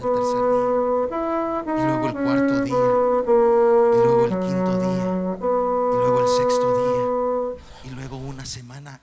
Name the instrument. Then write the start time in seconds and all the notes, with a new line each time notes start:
bassoon
0.00 B3
1.10 E4
1.65 D#4
2.13 C#4
2.69 B3
3.25 A#3
4.29 F#3
5.40 B3